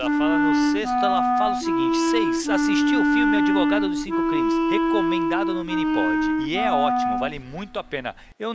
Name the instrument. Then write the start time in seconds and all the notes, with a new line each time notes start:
clarinet
0.00 D4
0.81 B3
1.61 E4
2.43 D4
4.07 E4
5.65 D#4
6.51 B3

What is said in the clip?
ela fala no sexto, ela fala o seguinte: seis, assisti o filme Advogado dos Cinco Crimes, recomendado no Minipod. E é ótimo, vale muito a pena. Eu